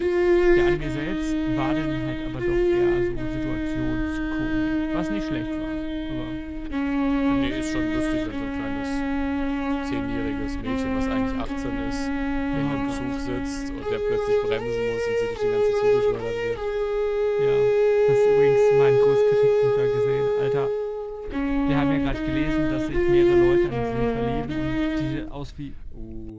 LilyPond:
\new Staff \with { instrumentName = "viola" } { \time 4/4 \tempo 4 = 76 f'4 dis'2 f'4 | dis'1~ | dis'8 cis'4 dis'4 cis'4.~ | cis'4. c'4 cis'4.~ |
cis'4. gis'4 ais'4 gis'8~ | gis'8 ais'8 gis'2.~ | gis'2. cis'4 | dis'4 f'4 ais4 dis'4 | }